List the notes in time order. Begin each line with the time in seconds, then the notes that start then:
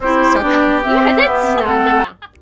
0.00 C4 E4 G4 C5
0.39 B3 D4 D5
0.82 C4 E5
1.23 B3
1.63 A3 C4 A4 F#5